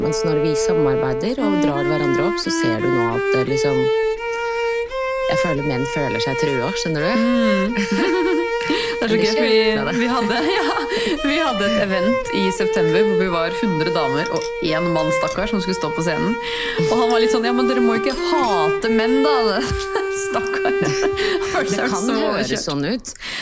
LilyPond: \new Staff \with { instrumentName = "violin" } { \time 4/4 \tempo 4 = 86 a2 d'8 f'4 e'8 | f'8 g'8 a'4 ais'4 c''4 | ais'2 c''4 ais'4~ | ais'4 a'4 ais'2 |
dis''8 d''8 c''8 ais'8 a'4 ais'4~ | ais'4 c''4 ais'2 | a'4 g'4 f'8 g'8 a'4 | g'1 | }